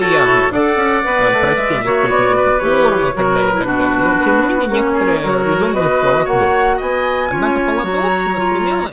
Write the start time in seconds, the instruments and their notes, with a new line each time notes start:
0.00 bassoon F#4, clarinet F#4, oboe A4, flute C#5
0.23 bassoon E4
0.50 bassoon D4, clarinet A4, oboe D5, flute F#5
0.76 bassoon C#4
1.03 bassoon B3, clarinet B4
1.32 bassoon A3
1.56 bassoon G#3, flute E5
1.84 bassoon A#3, clarinet F#4, oboe C#5
2.08 bassoon B3, flute D5
2.36 oboe B4
2.59 bassoon E3, clarinet G4, flute C#5
3.13 bassoon F#3, clarinet F#4, oboe A#4
3.38 flute B4
3.52 clarinet E4
3.63 bassoon B2, clarinet D4, oboe F#4
4.17 bassoon B3
4.69 bassoon A#3, clarinet C#4, flute C#5
4.93 oboe G#4
5.21 bassoon F#3, clarinet F#4, oboe A#4
5.72 bassoon B3, oboe B4, flute D#5
6.24 bassoon A#3, oboe C#5, flute F#5
6.76 bassoon B3, oboe D#5, flute G#5
7.29 bassoon C#4, clarinet F4, oboe C#5
7.81 bassoon F#3, clarinet F#4, flute A#5
8.36 clarinet F4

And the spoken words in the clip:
явного э, прочтения, сколько нужно кворума и так далее, и так далее. Но, тем не менее, некоторый резон в их словах был. Однако Палата общин восприняла